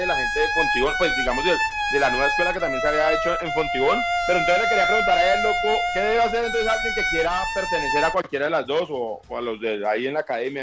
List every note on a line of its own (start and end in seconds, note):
0.00 0.85 G#5
0.85 1.28 F#5
1.30 1.70 A5
1.70 2.56 G#5
2.59 3.44 E5
3.44 6.42 F5
6.42 7.27 F#5
7.30 8.15 A5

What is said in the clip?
de la gente de Fontibón, pues digamos del de la nueva escuela que también se había hecho en Fontibón. Pero entonces le quería preguntar a él, loco, ¿qué debe hacer entonces alguien que quiera pertenecer a cualquiera de las dos o, o, a los de ahí en la academia,